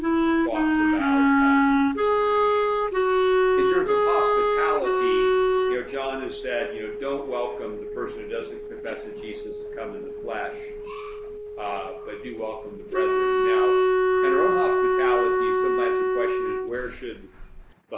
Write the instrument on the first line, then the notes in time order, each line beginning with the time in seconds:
clarinet
0.00 E4
0.52 D#4
0.99 C#4
1.94 G#4
2.91 F#4
3.84 G#4
4.81 F#4
5.75 G#4
12.91 F#4